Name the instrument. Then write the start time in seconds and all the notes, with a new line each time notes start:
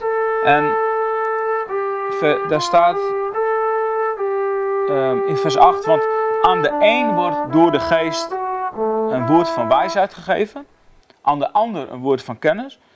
trombone
0.00 A4
1.69 G4
2.52 F4
2.91 G4
3.34 A4
4.17 G4
5.83 A4
6.69 D4
7.48 E4
8.30 F#4
8.75 A3
9.16 E4